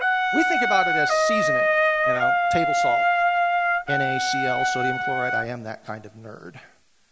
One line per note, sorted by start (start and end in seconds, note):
0.00 1.09 F#5
1.09 2.18 D#5
2.19 3.83 F5
3.86 5.46 F#5